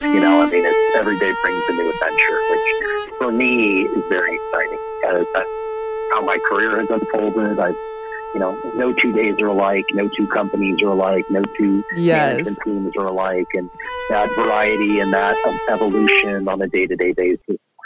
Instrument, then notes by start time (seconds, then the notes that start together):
violin
0.01 D4
0.50 A4
1.02 A#4
2.07 A4
2.82 G#4
3.10 A4
13.84 B4
14.87 A4
15.90 G4